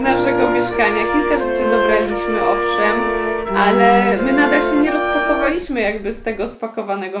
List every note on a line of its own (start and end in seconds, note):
0.00 0.73 A#2
0.00 0.69 D4
0.00 0.71 F4
0.00 0.69 A#4
0.69 1.39 A#3
0.69 3.47 F4
0.69 1.39 A#4
0.69 1.38 D5
1.39 2.08 A3
1.39 2.07 C5
1.39 2.08 C5
2.09 2.77 A#3
2.09 4.16 A#4
2.09 3.44 D5
2.77 3.46 A3
3.44 4.18 G3
3.44 4.14 G4
3.44 4.13 E5
4.14 4.85 A3
4.14 5.18 F4
4.14 4.85 C5
4.14 4.84 F5
4.84 5.54 A#3
4.84 5.54 D5
4.84 5.53 G5
5.21 5.55 E4